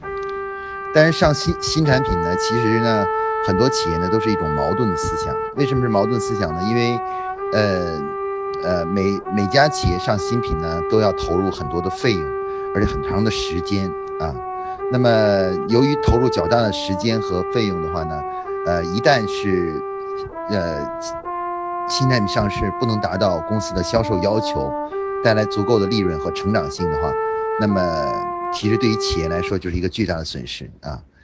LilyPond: \new Staff \with { instrumentName = "trombone" } { \time 4/4 \tempo 4 = 65 g'2 a'2~ | a'2 g'4 fis'4 | g'2 fis'4 g'4~ | g'8 fis'8 g'2~ g'8 fis'8 |
g'4 a'4 d'8 g'4 fis'8 | g'2 e'4 f'4~ | f'4 e'4 d'4 g'4~ | g'4 a'4 f'4 g'4 | }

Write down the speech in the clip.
但是上新新产品呢，其实呢，很多企业呢都是一种矛盾的思想。为什么是矛盾思想呢？因为，呃，呃，每每家企业上新品呢，都要投入很多的费用，而且很长的时间啊。那么，由于投入较大的时间和费用的话呢，呃，一旦是，呃，新产品上市不能达到公司的销售要求，带来足够的利润和成长性的话，那么。其实对于企业来说就是一个巨大的损失啊！